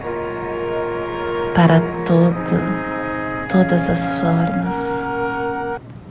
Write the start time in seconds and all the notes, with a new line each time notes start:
0.00 A#3 F4 A#4 C#5
2.31 C4 D#4 G#4 D#5
3.47 C#4 F5
4.63 A#3 A#4 F#5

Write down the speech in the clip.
para todo, todas as formas,